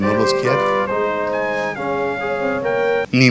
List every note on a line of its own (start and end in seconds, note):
0.00 0.89 G3
0.00 0.45 G4
0.00 0.44 C5
0.00 0.22 D5
0.22 0.44 C5
0.44 0.88 F4
0.44 0.86 B4
0.44 0.86 D5
0.86 1.77 G#3
0.86 1.76 D#4
0.86 1.74 C5
0.86 1.30 C5
1.32 1.75 G#5
1.74 2.20 C#4
1.74 2.40 C#4
1.74 2.18 G#4
1.74 2.62 F5
2.19 2.63 G#4
2.19 3.05 C#5
2.40 2.61 C4
2.61 3.05 A#3
2.61 3.05 A#4
2.61 3.05 G5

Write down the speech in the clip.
no los quiera. Ni